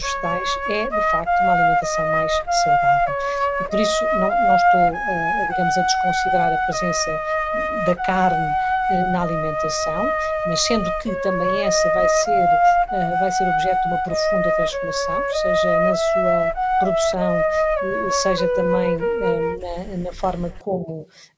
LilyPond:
\new Staff \with { instrumentName = "flute" } { \time 4/4 \tempo 4 = 98 cis''4. dis''8 f''4 dis''4 | f''4 cis''4 dis''4 f''4 | gis''4 fis''2 dis''4~ | dis''4 fis''2 dis''4~ |
dis''2 cis''4 dis''4 | f''4 fis''2 dis''4 | cis''4 dis''4 e''4 fis''8 e''8 | dis''4 cis''4 b'4 ais'4 | }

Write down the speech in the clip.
vegetais é, de facto, uma alimentação mais saudável. E por isso não, não estou, uh, digamos, a desconsiderar a presença da carne uh, na alimentação, mas sendo que também essa vai ser, uh, vai ser objeto de uma profunda transformação, seja na sua produção, seja também na, na, forma como,